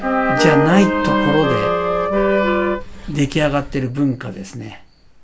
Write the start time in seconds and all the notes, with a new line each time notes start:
0.00 C4 G4 D#5
0.35 A#3 D4
0.69 G#3 D#4 C5
1.03 G3
1.40 F3 G#4 D5
2.09 G3 G4 B4
2.43 F4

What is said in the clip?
じゃないところで出来上がってる文化ですね。